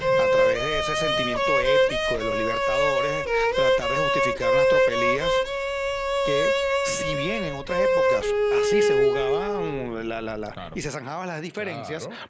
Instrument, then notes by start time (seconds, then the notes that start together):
violin
0.00 C5
0.55 D#5
1.36 C#5
1.62 C5
1.89 D#5
2.19 C#5
3.26 A#4
3.52 C5
3.81 C#5
4.41 C5
4.90 C#5
5.20 C5
5.45 C#5
7.68 C5
8.20 G#4